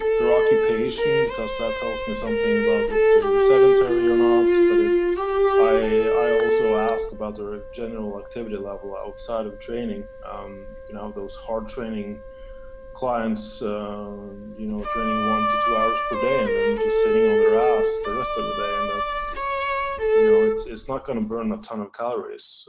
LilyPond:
\new Staff \with { instrumentName = "viola" } { \time 4/4 \tempo 4 = 93 a'4. ais'8 c''4. ais'8~ | ais'8 a'8 g'4 f'2 | g'4 a'2 c''4~ | c''1~ |
c''1~ | c''2. d''4~ | d''4 c''8 ais'8 a'2 | d''2 cis''4 a'4 | }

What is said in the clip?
their occupation because that tells me something about if they're sedentary or not. But it, I I also ask about their general activity level outside of training. Um, you can have those hard training clients, uh, you know, training one to two hours per day and then just sitting on their ass the rest of the day, and that's you know it's it's not going to burn a ton of calories.